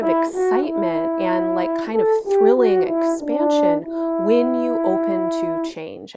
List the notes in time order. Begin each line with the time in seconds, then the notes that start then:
0.01 E4
0.33 F#4
0.63 E4
1.91 A4
2.25 G4
2.56 F#4
2.86 E4
3.20 D4
3.82 E4